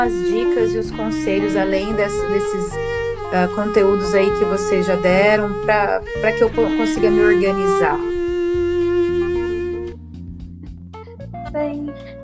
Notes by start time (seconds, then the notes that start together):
0.00 F4
0.92 D#4
1.80 G#4
2.72 A#4
3.16 G#4
6.06 A#4
6.53 D#4
6.98 F4
7.46 G4
7.89 F4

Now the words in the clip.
as dicas e os conselhos, além desse, desses uh, conteúdos aí que vocês já deram, para que eu consiga me organizar? Bem,